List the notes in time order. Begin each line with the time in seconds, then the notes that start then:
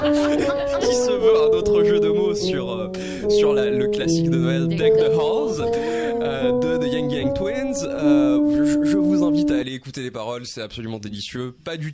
0.00 D4
0.40 C#4
0.82 B3
1.20 A3
1.60 G#3
2.41 F#3
3.22 G#3
4.02 E3
4.79 A3
5.59 A#3
6.40 B3
7.20 C#4
8.00 D4